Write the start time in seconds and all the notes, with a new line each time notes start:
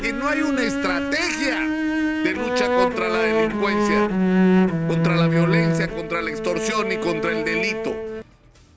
0.00 C#4
1.16 D#4
2.35 B3
2.91 A3
3.51 G#3
4.10 F#3
4.70 E3
5.89 A3